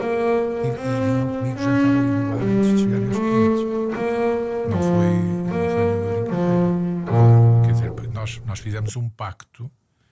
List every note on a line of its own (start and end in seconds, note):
0.00 0.76 A#3
0.76 1.55 C4
1.55 2.34 C#4
2.39 3.14 G3
3.14 3.93 A3
3.95 4.72 A#3
4.72 5.51 F3
5.51 6.29 A#3
6.29 7.08 F3
7.09 7.88 A#2